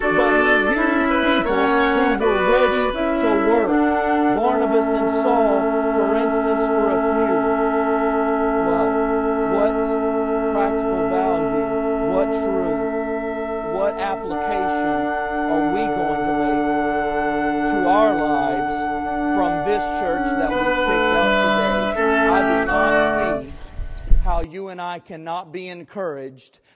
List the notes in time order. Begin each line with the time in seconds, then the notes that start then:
0.00 D4 F#4 A4 D5
0.75 C#4 E4 E5
1.10 B4
1.43 A#3 C#4 C#5 F#5
2.19 B3 F#4 B4 D5
2.92 C#4 E4 E5
3.29 A4
3.65 D4 F#5
4.39 A3 C#4 E5
14.26 D4 F#5
15.72 D3
19.02 D4
20.11 C#4
20.48 B3 B4
20.84 A3
21.19 G3 E5
21.95 A3 C#4 A4
22.32 G4
22.66 D3 A3 F#4 D5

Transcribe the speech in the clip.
But He used people who were ready to work. Barnabas and Saul, for instance, for a few. Wow. What practical value, what truth, what application are we going to make to our lives from this church that we've picked out today? I do not see how you and I cannot be encouraged